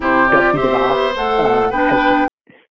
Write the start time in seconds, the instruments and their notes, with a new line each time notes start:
0.00 bassoon C3, clarinet E4, oboe G4, flute C5
0.28 clarinet F4, flute D5
0.53 clarinet G4, oboe C5, flute E5
0.60 bassoon C4
0.87 bassoon B3
1.15 bassoon A3, clarinet A4, flute F#5
1.70 bassoon B3, clarinet D4, oboe B4, flute G5